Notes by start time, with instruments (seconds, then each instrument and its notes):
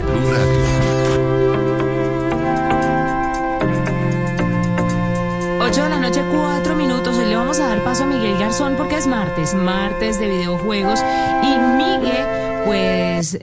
0.00 double bass C3, cello E4, viola G4, flute C5
2.41 double bass C4, viola C5, flute G5
3.61 double bass F3, cello F4, flute A5
10.80 double bass C4, cello E4, flute G5
12.03 cello A4, flute E5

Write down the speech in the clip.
Blue Radio. 8 de la noche, 4 minutos. Hoy le vamos a dar paso a Miguel Garzón porque es martes, martes de videojuegos. Y Miguel, pues,